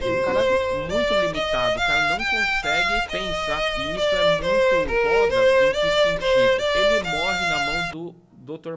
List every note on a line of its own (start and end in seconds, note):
0.01 0.89 C5
0.89 1.33 D5
1.34 1.77 D#5
1.77 2.19 F5
2.19 2.62 G5
2.62 3.07 F5
3.09 3.97 D#5
3.97 4.41 D5
4.41 4.85 C5
4.87 5.29 A#4
5.29 5.73 C5
5.73 6.17 D5
6.20 6.59 C5
6.59 7.03 D5
7.04 7.92 F5